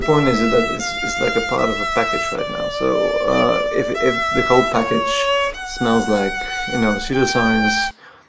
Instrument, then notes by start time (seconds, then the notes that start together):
violin
0.01 E5
0.79 F5
1.58 E5
2.37 D5
3.94 E5
4.73 C#5
5.53 F#5
7.12 G5